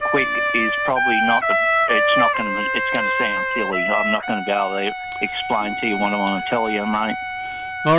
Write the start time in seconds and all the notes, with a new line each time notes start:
0.00 D5
0.94 G5
1.41 E5
1.88 D5
2.34 C5
3.72 E5
4.22 F#5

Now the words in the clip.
quick is probably not the. It's not going to. It's going to sound silly. I'm not going to be able to explain to you what I want to tell you, mate. All